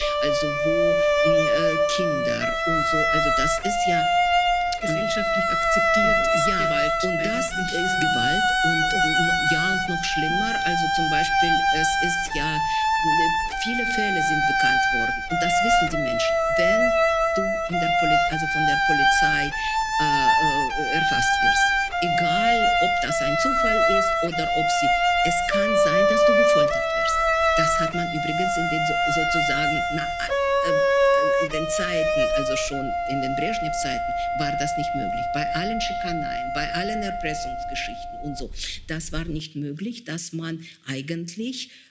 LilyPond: \new Staff \with { instrumentName = "violin" } { \time 4/4 \tempo 4 = 50 d''2 e''4 f''4 | e''2~ e''16 fis''4.~ fis''16~ | fis''16 g''2 a''4 g''8.~ | g''8. f''8 e''4. f''8 g''8.~ |
g''16 a''4 g''4 f''4 e''8.~ | e''16 f''4 d''4 e''4 f''8.~ | f''4~ f''16 cis''4 dis''4 f''8.~ | f''1 | }